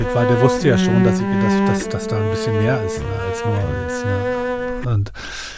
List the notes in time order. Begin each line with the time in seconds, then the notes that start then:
0.02 B3
0.60 F#3
1.19 G3
1.82 A3
3.00 A#3
3.61 B3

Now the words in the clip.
Das war, der wusste ja schon, dass ich, dass, dass, dass da ein bisschen mehr ist, ne, als nur jetzt, ne. Und